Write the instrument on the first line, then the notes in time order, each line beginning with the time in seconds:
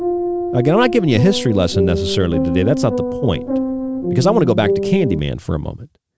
tuba
0.00 F4
1.12 B3
1.73 G3
2.31 C4
2.88 B3
3.46 C4
4.02 F3
4.61 G3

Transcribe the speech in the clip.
Now, again, I'm not giving you a history lesson necessarily today. That's not the point because I want to go back to Candyman for a moment.